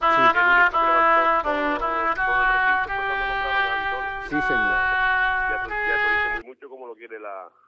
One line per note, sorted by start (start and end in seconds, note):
0.01 0.33 E4
0.33 0.69 F4
0.72 1.43 E4
1.43 1.79 D4
1.80 2.15 E4
2.16 2.87 F#4
2.87 4.30 G4
4.31 5.68 F#4
5.68 6.40 G#4